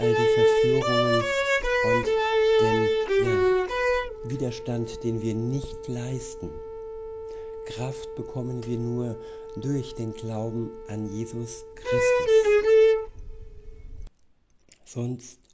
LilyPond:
\new Staff \with { instrumentName = "violin" } { \time 4/4 \tempo 4 = 147 a'2 d''4 cis''4 | b'4 a'2~ a'8 g'8 | fis'4 b'4 a'2~ | a'1~ |
a'1~ | a'1~ | a'1~ | a'4 b'4 a'8 gis'8 a'4 | }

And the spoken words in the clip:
all die Verführungen und den ja, Widerstand, den wir nicht leisten. Kraft bekommen wir nur durch den Glauben an Jesus Christus. Sonst